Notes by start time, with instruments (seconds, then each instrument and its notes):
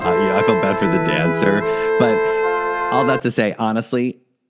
0.00 tuba A3, trombone E4, horn A4, trumpet C5
0.80 tuba E3, trumpet B4
1.21 horn G#4
1.59 tuba A3, horn A4, trumpet C5
2.43 trombone F4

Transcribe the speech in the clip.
Uh, you know, I felt bad for the dancer, but all that to say, honestly,